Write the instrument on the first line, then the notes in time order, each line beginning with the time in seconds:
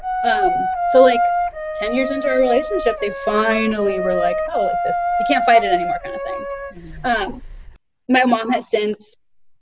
flute
0.00 F#5
0.75 F5
1.52 D#5
2.98 C#5
3.74 D#5
4.50 F5
6.00 C#5